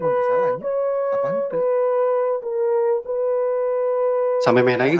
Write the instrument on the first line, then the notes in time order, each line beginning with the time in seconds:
horn
0.00 B4
0.61 C#5
1.50 B4
2.42 A#4
3.05 B4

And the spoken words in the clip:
mun teu salahnya apa teu sampai main lagi